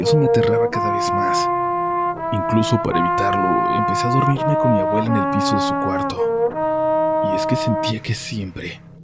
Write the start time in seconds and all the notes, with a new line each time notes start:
0.00 A#3
0.71 F4
2.16 E4
2.90 F4
4.36 D#4
5.05 C#4
6.14 A#3
6.51 D#4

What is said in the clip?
eso me aterraba cada vez más. Incluso para evitarlo, empecé a dormirme con mi abuela en el piso de su cuarto. Y es que sentía que siempre,